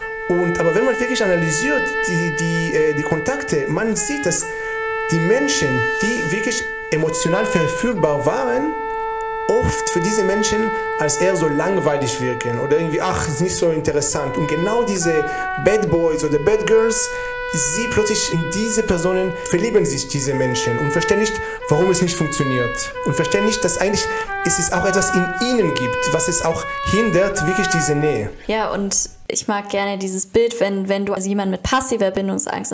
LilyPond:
\new Staff \with { instrumentName = "oboe" } { \time 4/4 \tempo 4 = 68 a'1~ | a'8 gis'8 a'2. | b'4 a'2.~ | a'1 |
b'4 fis'4 b'2~ | b'2. a'4~ | a'8 b'8 cis''4 b'4 a'8 g'8 | fis'4 b'4 cis''4 fis'4 | }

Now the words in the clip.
Und, aber wenn man wirklich analysiert die, die, äh, die Kontakte, man sieht, dass die Menschen, die wirklich emotional verfügbar waren, oft für diese Menschen als eher so langweilig wirken oder irgendwie, ach, ist nicht so interessant. Und genau diese Bad Boys oder Bad Girls, sie plötzlich in diese Personen verlieben sich diese Menschen und verstehen nicht, warum es nicht funktioniert. Und verstehen nicht, dass eigentlich es auch etwas in ihnen gibt, was es auch hindert, wirklich diese Nähe. Ja, und ich mag gerne dieses Bild, wenn, wenn du also jemanden mit passiver Bindungsangst